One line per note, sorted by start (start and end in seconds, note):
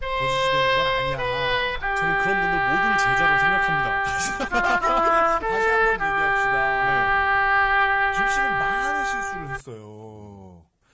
0.01 1.17 C5
1.17 1.77 B4
1.81 4.50 G4
4.50 4.80 F4
4.80 5.40 E4
5.41 5.98 A4
5.98 9.58 G4